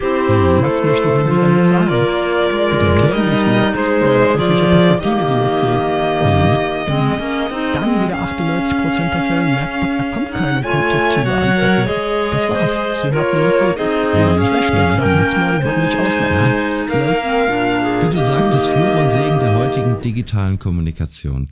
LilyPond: <<
  \new Staff \with { instrumentName = "violin" } { \time 4/4 \tempo 4 = 96 c''2. d''4~ | d''4 dis''4 c''4 d''4 | dis''1~ | dis''4 f''2.~ |
f''8 fis''8 gis''4 fis''4 dis''4~ | dis''4 cis''4 dis''4 f''4 | g''4 gis''2 f''4~ | f''4 dis''2. | }
  \new Staff \with { instrumentName = "clarinet" } { \time 4/4 g'4 a'2 ais'4~ | ais'2 gis'2 | g'2. gis'4~ | gis'1~ |
gis'4 cis''2. | c''4 ais'4 gis'2 | ais'4 c''2 ais'4~ | ais'8 gis'8 g'2. | }
  \new Staff \with { instrumentName = "clarinet" } { \time 4/4 e'2 f'2~ | f'4 dis'2 f'4 | ais2. c'8 cis'8 | dis'8 c'8 cis'2.~ |
cis'8 dis'8 f'4 fis'8 ais'8 gis'4~ | gis'4 f'4 dis'4 cis'4~ | cis'4 dis'2~ dis'8 c'8 | d'4 ais2. | }
  \new Staff \with { instrumentName = "cello" } { \time 4/4 c'4 a4 f4 ais4 | gis4 g4 gis4 f4 | dis2. gis8 ais8 | c'8 gis8 cis'2.~ |
cis'4 a4 fis4 gis4~ | gis4 ais4 c'4 cis'4 | ais4 gis2 ais4 | ais,4 dis2. | }
>>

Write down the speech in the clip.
Mhm. Was möchten Sie mir damit sagen? Bitte mhm. erklären Sie es mir, äh, aus welcher Perspektive Sie das sehen. Und mhm. dann wieder 98 Prozent der Fälle merkt man, da kommt keine konstruktive Antwort mehr. Das war's. Sie hatten nur einen, einen mhm. Flashback, sage ich mhm. jetzt mal, und wollten sich auslassen. Ja. Wie du sagtest, Fluch und Segen der heutigen digitalen Kommunikation.